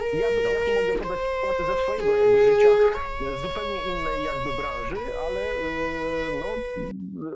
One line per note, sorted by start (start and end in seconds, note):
0.00 0.98 A#4
1.03 1.99 C5
1.99 2.93 G#4
2.93 4.90 C#5
4.95 6.91 B4